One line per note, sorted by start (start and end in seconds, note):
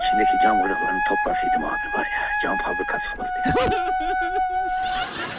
0.00 0.62 F#5
0.62 1.25 G#5
1.27 1.58 F#5
1.58 3.16 G#5
3.17 5.04 F#5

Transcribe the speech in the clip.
içindeki cam kırıklarını toplasaydım abi var ya. Cam fabrikası olurdu ya.